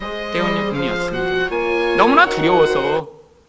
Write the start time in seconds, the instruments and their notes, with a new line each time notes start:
0.00 bassoon G#3, viola G#4 C5, oboe D#5
0.36 bassoon G3
0.73 bassoon F3, oboe F5
1.12 viola F#4, oboe F#5
1.46 bassoon A#3, viola F4 C#5, oboe G#5
2.23 bassoon D#3, viola F#4, oboe F#5
2.62 viola C5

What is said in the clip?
때문이었습니다. 너무나 두려워서